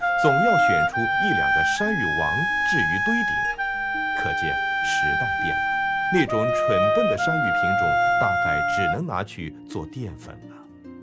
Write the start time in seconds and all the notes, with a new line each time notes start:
0.00 F5
0.92 G5
1.76 G#5
3.57 G5
6.27 D#5
7.16 F5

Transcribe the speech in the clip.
总要选出一两个山芋王置于堆顶。可见时代变了，那种蠢笨的山芋品种大概只能拿去做淀粉了。